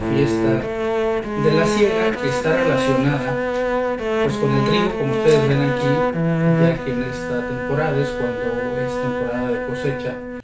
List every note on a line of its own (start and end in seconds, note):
0.00 0.60 A2
0.62 1.23 A3
1.23 1.83 G#3
1.83 2.13 A3
2.14 2.44 B3
2.44 3.05 C4
3.08 3.98 B3
3.98 4.29 A3
4.29 4.90 G#3
4.90 5.51 A3
5.52 6.13 B3
6.13 6.75 E3
6.75 10.40 B3